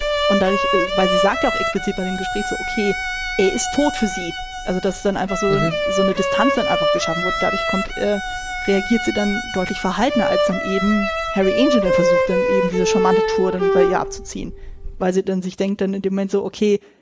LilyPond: \new Staff \with { instrumentName = "violin" } { \time 4/4 \tempo 4 = 137 d''4 cis''4 d''4 e''4 | fis''1~ | fis''1 | e''4 d''4 cis''4 d''4 |
e''2 fis''2~ | fis''2. d''4 | e''2 d''4 c''4 | b'4 a'2 g'4 | }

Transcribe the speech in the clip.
Und dadurch, äh, weil sie sagt ja auch explizit bei dem Gespräch so, okay, er ist tot für sie. Also dass dann einfach so, mhm. so eine Distanz dann einfach geschaffen wurde. Dadurch kommt, äh, reagiert sie dann deutlich verhaltener, als dann eben Harry Angel dann versucht, dann eben diese charmante Tour dann bei ihr abzuziehen. Weil sie dann sich denkt dann in dem Moment so, okay,